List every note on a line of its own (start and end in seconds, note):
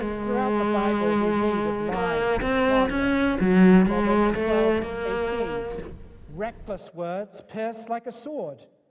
0.00 1.92 G#3
1.92 2.40 A#3
2.41 2.89 C4
2.89 3.37 C#4
3.39 3.86 F#3
3.86 4.34 G#3
4.34 4.82 A3
4.82 5.78 A#3